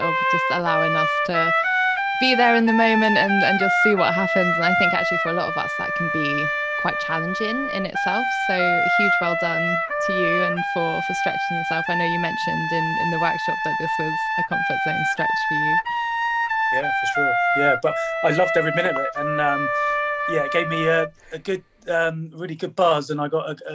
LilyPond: \new Staff \with { instrumentName = "trumpet" } { \time 4/4 \tempo 4 = 91 c''4 d''4 e''8 fis''8 g''4 | a''4 g''8 f''8 e''4 f''8 e''8 | d''1 | g''4 f''4 e''4 d''4 |
g''2 a''2~ | a''2 g''4 a''4 | ais''4 a''8 g''8 f''4 e''4~ | e''4 d''2. | }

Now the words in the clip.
Of just allowing us to be there in the moment and, and just see what happens. And I think actually for a lot of us, that can be quite challenging in itself. So huge well done to you and for for stretching yourself. I know you mentioned in in the workshop that this was a comfort zone stretch for you. Yeah, for sure. Yeah, but I loved every minute of it, and um, yeah, it gave me a, a good, um, really good buzz, and I got a,